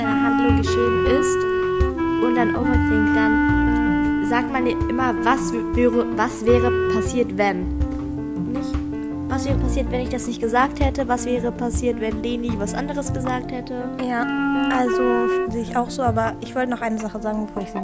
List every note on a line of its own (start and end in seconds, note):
0.00 0.63 C#4
0.63 1.92 F#4
1.94 2.59 E4
2.61 4.51 D4
4.51 6.44 E4
6.44 7.07 F#4
7.07 14.17 D4
14.17 14.82 C#4
14.84 15.49 F#4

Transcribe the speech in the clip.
eine Handlung geschehen ist und dann overthinkt, dann sagt man immer, was wäre, was wäre passiert, wenn. Nicht? Was wäre passiert, wenn ich das nicht gesagt hätte? Was wäre passiert, wenn Leni was anderes gesagt hätte? Ja, also sehe ich auch so, aber ich wollte noch eine Sache sagen, bevor ich sie